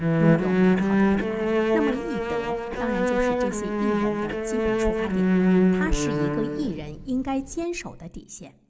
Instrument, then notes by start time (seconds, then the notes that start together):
cello
0.00 E3
0.39 F#3
0.79 G3
1.20 A3
1.93 A#3
2.76 B3
3.51 G#3
4.31 A3
5.08 F#3
5.85 D3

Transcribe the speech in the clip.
拥有美好的未来。那么，艺德当然就是这些艺人的基本出发点了。它是一个艺人应该坚守的底线。